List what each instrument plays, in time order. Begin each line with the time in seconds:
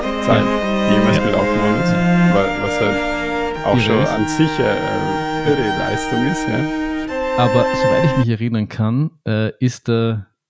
0.00 cello G#3, viola C4, violin C5 D#5
0.62 cello G3, viola D#4
1.18 cello G#3, violin F5
1.77 cello F3
2.37 cello A#3, viola D4, violin A#4
3.54 cello D#3, viola D#4, violin G5
5.92 cello D#4
7.07 cello C4, violin C5 A5